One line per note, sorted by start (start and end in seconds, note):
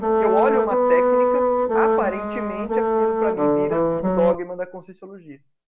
0.00 0.67 A3
0.67 1.68 B3
1.68 2.00 A3
2.00 2.68 G#3
2.68 3.35 A3
3.36 3.68 D3
3.68 4.01 E3
4.01 4.35 F#3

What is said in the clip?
eu olho uma técnica, aparentemente aquilo para mim vira o dogma da conscienciologia.